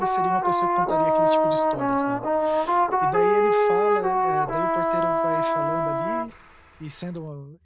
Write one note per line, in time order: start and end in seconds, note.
0.00 0.42 F#4
0.42 0.87 F4
0.89 1.77 D#4
1.77 2.22 C#4
2.23 2.66 D#4
2.66 2.89 F4
2.91 3.13 F#4
3.13 4.02 G#4
4.02 4.47 F#4
4.49 6.28 E4